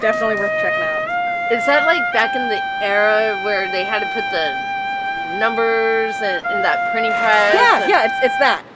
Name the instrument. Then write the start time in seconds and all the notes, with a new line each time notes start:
trumpet
0.00 D#5
1.06 F5
2.12 G5
6.43 F5
7.49 G5